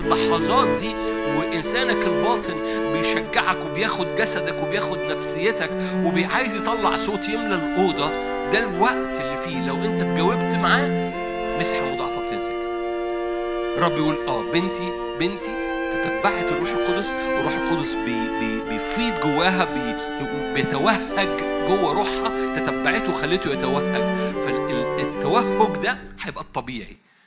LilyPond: <<
  \new Staff \with { instrumentName = "violin" } { \time 4/4 \tempo 4 = 74 a'8 b'8 cis''4 d''4 cis''4 | d''2.~ d''8. e''16~ | e''8. f''2 e''4 f''16~ | f''1~ |
f''4 ais''2 g''4 | f''8 g''4. a''4 f''4 | fis''2 d''4 e''4~ | e''4 d''4 c''4 b'4 | }
  \new Staff \with { instrumentName = "violin" } { \time 4/4 e'4 a'4 b'4 a'4~ | a'1~ | a'4.~ a'16 g'2 a'16~ | a'4.~ a'16 c''4 d''4~ d''16~ |
d''2. c''4~ | c''8 d''8 c''8 ais'8 a'2~ | a'2 g'2~ | g'4 a'4 g'8 fis'8 g'4 | }
  \new Staff \with { instrumentName = "viola" } { \time 4/4 cis'8 d'8 e'4 f'4 e'4 | fis'2.~ fis'8. cis'16~ | cis'8. d'2 c'4~ c'16~ | c'4.~ c'16 f'2~ f'16~ |
f'2. e'4 | f'4 e'2 d'4~ | d'4 c'4 d'4 c'4~ | c'4. a8 d'2 | }
  \new Staff \with { instrumentName = "cello" } { \time 4/4 a,4 a4 gis4 a4 | d2. fis8. a16~ | a8. d'4 b4 c'4 f16~ | f4.~ f16 a4 ais4~ ais16~ |
ais1 | a8 ais8 c'4 cis'4 d'4~ | d'4 a4 b4 c'4~ | c'4 fis4 d4 g4 | }
>>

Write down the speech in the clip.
اللحظات دي وإنسانك الباطن بيشجعك وبياخد جسدك وبياخد نفسيتك وبيعايز يطلع صوت يملى الأوضة. ده الوقت اللي فيه. لو أنت تجاوبت معاه مسحة مضاعفة بتنسكب. رب يقول آه بنتي بنتي تتبعت الروح القدس. والروح القدس بي بي بيفيض جواها بي بيتوهج جوه روحها. تتبعته وخليته يتوهج. فالتوهج ده هيبقى الطبيعي.